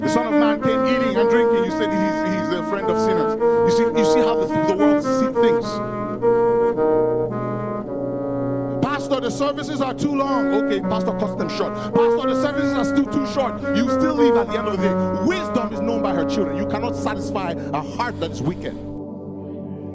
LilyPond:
\new Staff \with { instrumentName = "bassoon" } { \time 4/4 \tempo 4 = 107 dis'8 d'8 c'4 ais4 dis'4~ | dis'4 a4 ais4 dis4 | dis'8 d'8 c'8 ais8 gis4 ais4 | dis4 gis4 cis2~ |
cis2~ cis16 cis'4 fis8.~ | fis16 gis4 ais8 c'8 cis'4 gis8.~ | gis16 cis'8 c'8 ais8 gis8 fis4 gis8. | cis1 | }